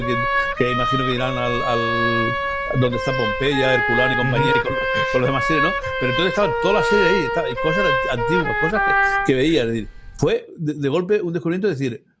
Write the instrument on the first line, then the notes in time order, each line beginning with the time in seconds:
oboe
0.00 C#5
0.55 D#5
1.16 C#5
2.90 C5
3.50 G#4
4.34 A#4
4.64 C5
5.24 C#5
5.81 C5
6.41 A#4
7.55 C5
8.16 A#4
8.44 G#4
8.74 G4